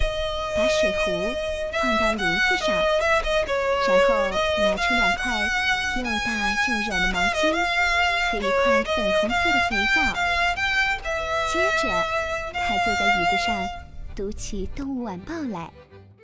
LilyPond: \new Staff \with { instrumentName = "violin" } { \time 4/4 \tempo 4 = 139 dis''1 | e''4 fis''4 dis''4 e''8 dis''8 | cis''2 dis''4 f''4 | fis''2 gis''2 |
fis''8 f''8 dis''8 f''2 cis''8~ | cis''8 dis''4 f''4 g''4 f''8~ | f''8 g''4 e''2~ e''8~ | e''4 f''2. | }